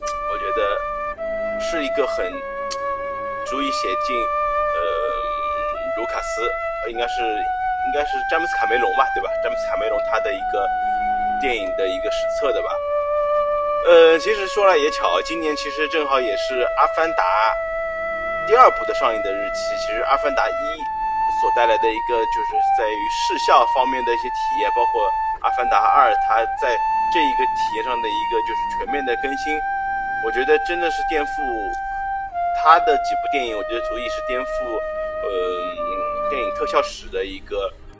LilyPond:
\new Staff \with { instrumentName = "flute" } { \time 4/4 \tempo 4 = 52 d''4 e''4 cis''4 d''4~ | d''4 e''4 fis''4 g''4 | e''4 fis''4 e''4 d''4 | cis''2 e''2~ |
e''2 a''4 ais''8 g''16 ais''16~ | ais''4 a''4 g''4 a''4 | ais''4 g''2. | f''4 dis''2 d''4 | }